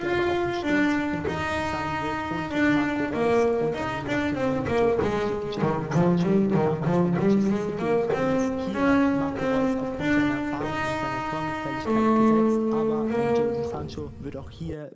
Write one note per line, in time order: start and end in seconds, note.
0.00 0.62 F4
0.62 1.25 D4
1.26 2.50 D#4
2.50 3.13 D4
3.13 3.74 A#3
3.74 4.05 D#4
4.07 4.34 D4
4.34 4.66 C4
4.67 4.99 A#3
5.02 5.61 G#3
5.61 5.93 D#3
5.94 6.23 F3
6.23 6.53 G3
6.53 6.85 D#3
6.85 7.16 F3
7.19 7.49 G3
7.49 7.78 G#3
7.78 8.09 A#3
8.13 8.73 C4
8.73 9.36 C#4
9.37 9.99 C4
9.99 10.61 D4
10.62 11.85 D#4
11.85 13.09 A3
13.09 13.72 A#3